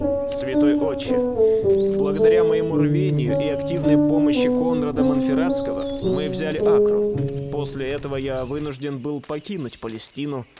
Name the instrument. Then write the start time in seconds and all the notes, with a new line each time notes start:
tuba
0.00 C#4
0.52 D4
0.77 C#4
1.08 B3
1.35 A3
1.63 G3
2.17 A3
2.70 D3
3.27 C#4
3.83 D4
4.35 B3
4.97 C4
5.46 C#4
6.02 F#3
6.58 G#3
7.14 C#3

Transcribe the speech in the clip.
Святой Отче, благодаря моему рвению и активной помощи Конрада Монферратского мы взяли Акру. После этого я вынужден был покинуть Палестину